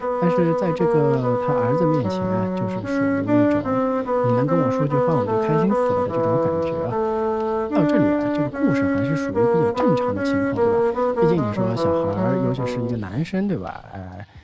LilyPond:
\new Staff \with { instrumentName = "bassoon" } { \time 4/4 \tempo 4 = 148 b2 ais4 b4~ | b4 fis2 cis'4 | d'4 c'4 b4 c'4 | b4 a4 b4 e4~ |
e4 a2 d'4~ | d'4 cis'2 ais4 | b4 cis'4 ais4 b8 ais8 | gis8 fis8 e4 fis4 b,4 | }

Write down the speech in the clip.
但是在这个他儿子面前，就是属于那种你能跟我说句话，我就开心死了的这种感觉啊。到这里啊，这个故事还是属于比较正常的情况，对吧？毕竟你说小孩儿，尤其是一个男生，对吧？呃